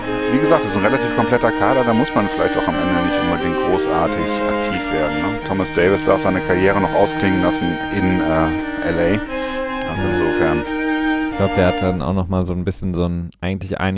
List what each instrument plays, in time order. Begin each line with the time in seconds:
0.00 cello C4, viola D#4, violin G#4 G#5
0.66 viola A#3, cello D4
0.72 violin A#4
1.36 viola D#4, cello D#4, violin G5
2.37 cello D4
2.69 cello C4, viola D4, violin D5
3.07 cello B3
3.37 cello C4, viola D#4, violin G4
3.74 cello A#3
4.05 cello G#3, violin C5 F5
4.75 cello A#3, viola D4, violin A#4
5.38 cello D#3, viola D#4, violin G5
7.92 cello D#4
8.61 cello D4
9.26 cello C4, violin C5 G#5
9.94 cello D4, viola F4, violin A#4
10.63 viola D#4, cello D#4, violin G5
11.31 cello A#3, viola D4, violin F5